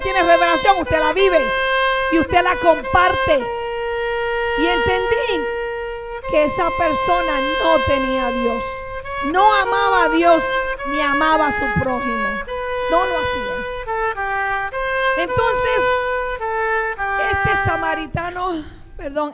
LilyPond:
\new Staff \with { instrumentName = "oboe" } { \time 4/4 \tempo 4 = 106 c''4. b'8 c''2 | b'4 c''4 ais'2~ | ais'2. c''4~ | c''1 |
cis''8 c''8 ais'4 c''4 cis''4 | gis'4 cis''4 b'2~ | b'8 a'8 g'4 c''4 b'4~ | b'4 a'4 g'2 | }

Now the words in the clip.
tiene revelación, usted la vive y usted la comparte. Y entendí que esa persona no tenía a Dios. No amaba a Dios ni amaba a su prójimo. No lo hacía. Entonces, este samaritano, perdón,